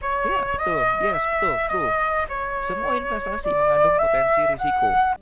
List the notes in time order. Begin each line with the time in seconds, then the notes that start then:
0.01 C#5
0.58 D#5
1.13 E5
1.68 D#5
2.28 C#5
3.43 D5
3.98 E5
4.58 F#5